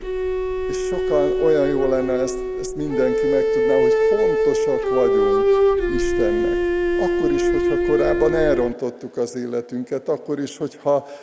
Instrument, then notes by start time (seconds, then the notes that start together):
viola
0.02 F#4
2.90 A4
4.83 G4
5.78 F4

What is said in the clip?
és sokan olyan jó lenne, ezt, ezt mindenki megtudná, hogy fontosak vagyunk Istennek. Akkor is, hogyha korábban elrontottuk az életünket, akkor is, hogyha